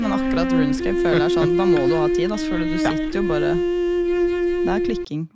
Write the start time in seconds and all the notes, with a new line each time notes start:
0.00 C4
0.79 F4
2.33 D#4
3.12 F4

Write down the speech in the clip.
Men akkurat Runescape føler jeg sånn, da må du ha tid. Altså, for du sitter jo bare Det er klikking,